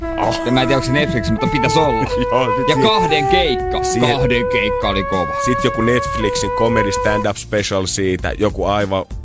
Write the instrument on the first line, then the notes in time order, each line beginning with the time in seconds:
flute
0.01 E4
1.37 A4
2.08 B4
2.75 A4
3.08 G4
3.44 F#4
4.15 B4
4.82 C#5
6.20 B4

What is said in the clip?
Oh. Mä en tiedä, onko se Netflix, mutta pitäisi olla. Joo, ja siihen- kahden keikka. Siihen- Kahden keikka oli kova. Sitten joku Netflixin comedy stand-up special siitä, joku aivan...